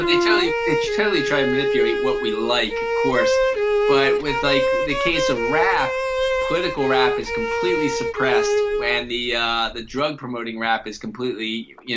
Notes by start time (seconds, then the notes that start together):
0.00 F4
0.44 A#4
0.86 G#4
2.69 A#4
3.13 C5
3.54 G#4
4.26 A#4
4.44 C5
4.89 C#5
5.12 C5
5.34 A#4
5.77 C5
6.77 G#4
7.25 A#4
8.14 G#4